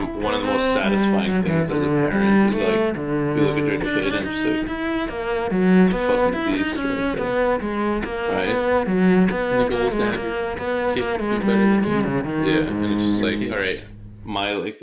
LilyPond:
\new Staff \with { instrumentName = "cello" } { \time 4/4 \tempo 4 = 142 e'8 b8 c'4 g4 fis8 e8 | d4 g4 a4 d4~ | d4 d'8 cis'16 d'16 dis'4 e'4 | ais4 fis4 b4 e'8 dis'8 |
cis'4 b4 gis4 ais4 | b4 fis4 b4 ais8 gis8 | ais4 b4 ais8 gis8 g4 | gis8 cis8 dis4 gis,2 | }